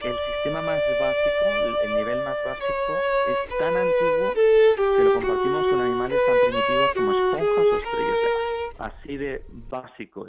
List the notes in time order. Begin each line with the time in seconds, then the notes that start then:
0.00 D5
2.60 C#5
3.50 B4
4.34 A4
4.77 G4
5.22 F#4
6.09 B4
6.51 C#5
6.94 F#4
7.39 G#4
7.84 A#4